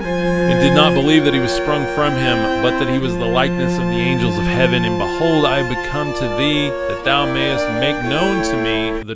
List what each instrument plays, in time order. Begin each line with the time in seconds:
0.00 cello F3, viola F4, violin C5 G#5
1.01 cello A#3, violin C#5 G5
2.02 cello C4, viola E4, violin C5
3.00 cello F3, viola F4, violin A5
5.02 cello F4
6.01 cello A#3, violin D5
6.54 violin C#5
7.02 viola E4, violin D5 G5
7.53 viola D4
8.01 cello A3, viola E4, violin C#5